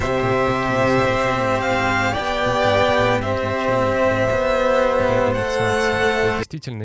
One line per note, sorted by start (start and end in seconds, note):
0.00 1.05 C3
0.00 5.37 G4
0.00 2.11 C5
0.00 1.60 E5
1.05 2.12 C4
1.60 2.14 F5
2.11 3.18 D5
2.11 3.21 G5
2.18 3.21 B3
3.21 4.29 C4
3.21 6.43 C5
3.21 5.32 E5
4.30 5.35 B3
5.32 6.42 A3
5.32 6.43 A4
5.32 6.40 F#5